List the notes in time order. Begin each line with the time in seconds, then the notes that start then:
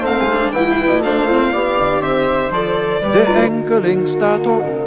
0.00 A3 C4 C5 F5
0.31 D4
0.51 E3 E4 B4 G5
0.98 A3 D4 F5
1.05 C5
1.28 C4
1.51 B3 G4 D5
2.00 C4 C5 E5
2.50 F3 A4 D5
3.00 G3 G4 B4
3.26 F4